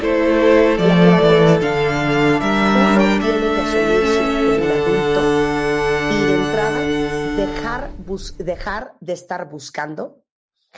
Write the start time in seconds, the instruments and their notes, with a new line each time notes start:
0.00 cello A3, viola E4, violin A4 C5
0.77 cello F3, viola A3, violin D5
1.21 cello E3
1.61 cello D3, viola D4, violin F5
2.40 cello G3, violin A#4 E5
2.99 violin G5
3.21 cello A3, violin A4 E5
4.00 viola C#4
4.59 cello D3, viola D4, violin F#5